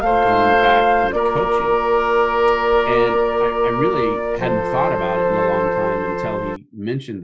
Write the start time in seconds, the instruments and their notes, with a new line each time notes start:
0.00 bassoon A3, clarinet F4, oboe C5, flute F5
1.11 bassoon A#3, oboe A#4, flute D5
4.39 bassoon F3, oboe A4, flute C5